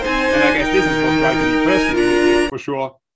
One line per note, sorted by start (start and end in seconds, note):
0.00 1.92 D#4
0.00 0.55 C5
0.00 0.59 G#5
0.06 0.31 C4
0.31 0.58 D4
0.58 0.85 D#4
0.58 2.49 A#4
0.58 1.67 G5
0.85 1.40 D#3
1.42 1.95 D#4
1.67 1.94 G#5
1.92 2.50 D4
1.92 2.46 F4
1.92 2.50 A#5